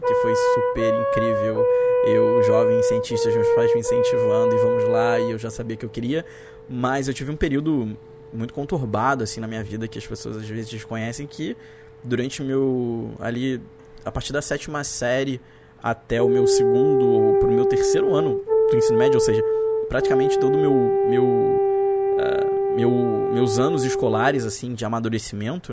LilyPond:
\new Staff \with { instrumentName = "horn" } { \time 4/4 \tempo 4 = 78 b'4 cis''4 b'2 | ais'4 b'2 a'4~ | a'1~ | a'1~ |
a'1~ | a'4 g'2. | a'2 g'2~ | g'1 | }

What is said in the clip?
que foi super incrível. Eu, jovem cientista, meus pais me incentivando e vamos lá, e eu já sabia que eu queria. Mas eu tive um período muito conturbado assim na minha vida que as pessoas às vezes desconhecem que durante meu ali a partir da sétima série até o meu segundo ou pro meu terceiro ano do ensino médio, ou seja, praticamente todo o meu meu uh, meu meus anos escolares assim de amadurecimento,